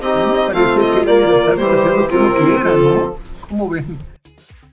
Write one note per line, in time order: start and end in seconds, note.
0.00 0.52 C4
0.00 0.52 D#4
0.00 0.54 G4
0.00 0.53 D#5
0.52 1.05 A3
0.52 1.05 C4
0.52 1.59 F4
0.52 0.79 F5
0.79 1.05 D#5
1.06 1.58 A#3
1.06 1.56 A#3
1.06 1.56 D5
1.56 2.12 E3
1.56 2.08 G3
1.56 2.10 G4
1.56 2.08 C5
2.09 2.63 C3
2.09 3.13 C4
2.09 2.35 F4
2.09 2.62 A#4
2.35 2.61 E4
2.61 3.15 F3
2.61 3.13 F4
2.61 3.16 A4